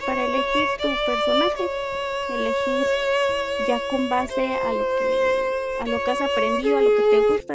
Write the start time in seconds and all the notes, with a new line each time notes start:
0.00 C#5
0.79 D5
1.55 C#5
4.29 C5
5.85 C#5
6.62 G#4